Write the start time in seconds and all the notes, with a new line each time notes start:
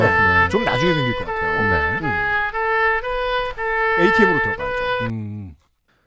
0.00 A4
0.49 B4
1.26 A4
2.02 G#4
2.52 A4
3.02 B4
3.57 A4
4.58 B4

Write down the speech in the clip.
있는데 네. 좀 나중에 생길 것 같아요. 네. 음. ATM으로 들어가야죠. 음.